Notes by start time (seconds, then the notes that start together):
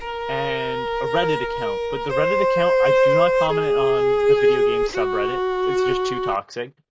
0.00 A#4
2.10 C5
3.48 G#4
4.94 F#4